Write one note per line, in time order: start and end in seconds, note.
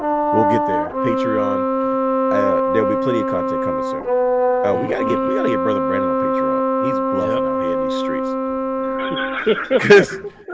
0.00 0.90 D4
0.90 4.03 C4
4.03 4.93 B3
4.94 9.42 C4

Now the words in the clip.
We'll get there. Patreon. Uh, there'll be plenty of content coming soon. Uh, we gotta get we gotta get brother Brandon on Patreon. He's bluffing out here in these streets because